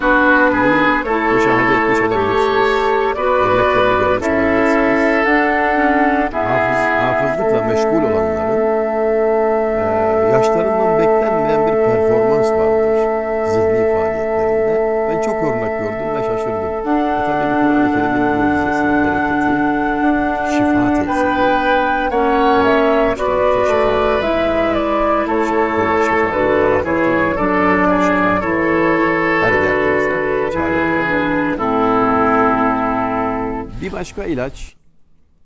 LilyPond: <<
  \new Staff \with { instrumentName = "flute" } { \time 4/4 \tempo 4 = 57 b'4 cis''4 a'4 d''4 | e''4 fis''4 e''2~ | e''1~ | e''1 |
fis''1 | g''4 fis''8 e''8 d''4 e''8 d''8 | cis''4 b'8 cis''8 d''4 cis''4 | b'2 a'2 | }
  \new Staff \with { instrumentName = "oboe" } { \time 4/4 fis'8 gis'8 a'4 cis''4 b'4 | a'2 gis'4 a'4~ | a'1~ | a'1~ |
a'1 | b'4 cis''4 b'2 | a'4. gis'8 a'8 gis'8 a'4~ | a'4 gis'4 e'2 | }
  \new Staff \with { instrumentName = "clarinet" } { \time 4/4 d'4 e'4 g'4 fis'4 | e'4 d'8 cis'8 b4 cis'4~ | cis'1~ | cis'1 |
d'1~ | d'4 cis'4 fis'4 e'4~ | e'4 fis'8 e'8 d'4 e'4 | fis'4 e'8 d'8 c'2 | }
  \new Staff \with { instrumentName = "bassoon" } { \time 4/4 b4 a2 b4 | cis'4 d'4 e'4 a4~ | a1~ | a1 |
d'4 d2 d'4 | b4 ais4 b8 a8 gis4 | a4 d8 e8 fis4 e4 | d4 e4 a,2 | }
>>